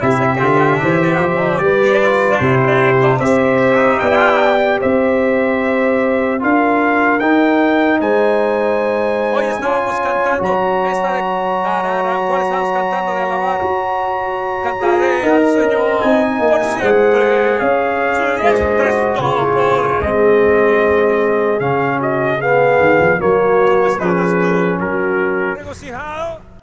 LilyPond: <<
  \new Staff \with { instrumentName = "trumpet" } { \time 4/4 \tempo 4 = 75 e''2 d''4 c''4 | e''4 g''4 e''2 | f''4 g''4 gis''2~ | gis''4 ais''2.~ |
ais''1 | gis''4 fis''4 f''4 dis''4 | cis''4 dis''2 f''8 dis''8 | f''4 cis''4 b'4 ais'4 | }
  \new Staff \with { instrumentName = "horn" } { \time 4/4 g'4 c''4 b'4 g'4 | c''4 d''4 c''2 | ais'2 c''2 | cis''1~ |
cis''2. dis''4~ | dis''4 c''4 cis''4 c''4 | gis'2.~ gis'8 fis'8 | gis'4 fis'4 gis'4 fis'4 | }
  \new Staff \with { instrumentName = "trombone" } { \time 4/4 e'8 f'8 g'4. f'8 e'4 | g'1 | f'4 dis'2. | f'4 fis'2.~ |
fis'2~ fis'8 gis'8 ais'4 | dis'4 gis'2~ gis'8 fis'8 | f'4 c'2 cis'4 | b4 ais4 cis'2 | }
  \new Staff \with { instrumentName = "tuba" } { \time 4/4 c8 d8 e8 f8 g4 c4 | c'4 b4 c'2 | d'4 dis'4 gis2 | cis'4 fis2.~ |
fis4 fis'4. f'8 dis'8 cis'8 | c'8 ais8 gis4 cis'4 gis4 | cis4 gis2 cis4~ | cis8 dis16 f16 fis4 f4 fis4 | }
>>